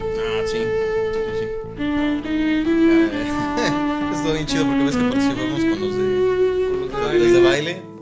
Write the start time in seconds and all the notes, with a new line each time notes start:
0.00 A4
1.78 D4
2.24 D#4
2.66 E4
3.11 D4
4.48 C#4
4.92 B3
5.12 C#4
5.35 D#4
5.55 E4
5.76 F#4
6.92 G#4
7.11 F4